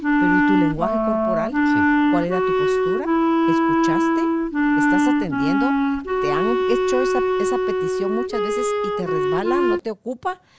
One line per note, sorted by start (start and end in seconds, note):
0.00 0.75 D4
0.76 1.50 A3
1.50 2.25 D4
2.27 3.02 F#4
3.02 4.51 E4
4.51 5.26 D4
5.27 6.02 C#4
6.04 8.29 F#4
8.29 9.03 G#4
9.03 9.40 F#4
9.42 9.79 F4